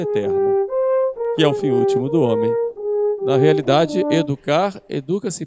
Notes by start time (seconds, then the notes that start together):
0.00 G#4
0.22 G4
0.68 C5
1.16 A#4
1.37 G#4
1.58 G4
2.04 A#4
2.76 G#4
3.17 G4
3.66 F4
3.79 D#4
3.87 D4